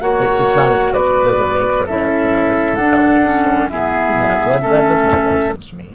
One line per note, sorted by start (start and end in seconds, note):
0.00 0.93 A#3
0.00 1.85 F#4
0.00 0.92 C#5
0.00 0.92 F#5
0.92 1.86 B3
0.92 1.85 B4
0.92 1.85 D5
1.85 2.76 C#4
1.85 2.80 E4
1.85 3.70 A4
1.85 2.75 E5
2.75 3.68 D4
2.75 3.24 D4
2.75 3.67 F#5
3.24 3.70 C#4
3.68 4.61 B3
3.68 4.61 E4
3.68 4.61 G#4
3.68 5.54 E5
4.61 5.55 A3
4.61 5.53 C#4
4.61 5.53 A4